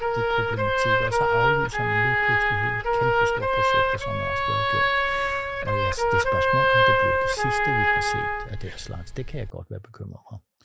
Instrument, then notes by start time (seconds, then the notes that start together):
oboe
0.00 A#4
0.57 C5
1.11 A#4
1.72 G#4
2.84 A#4
3.40 C5
4.00 C#5
5.66 C5
5.97 A#4
6.24 C5
7.36 G#4